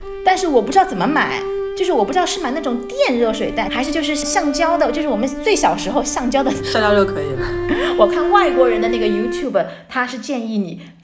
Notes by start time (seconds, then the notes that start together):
0.01 G4
3.16 D4
6.35 G4
7.34 F4